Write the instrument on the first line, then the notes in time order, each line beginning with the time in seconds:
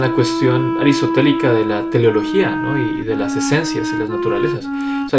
clarinet
0.00 E4
2.01 D#4
3.06 C#4
3.57 D#4
4.07 F4
4.59 C#4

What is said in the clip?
la cuestión aristotélica de la teleología, ¿no? Y, de las esencias y las naturalezas. O sea,